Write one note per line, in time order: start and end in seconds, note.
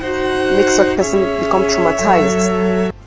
0.00 0.98 D#4
0.00 0.99 F#4
0.00 0.97 C5
0.00 0.97 F#5
0.99 1.96 C#4
0.99 1.96 G#4
0.99 2.91 C#5
0.99 2.91 E5
1.97 2.91 F#3
1.97 2.91 A4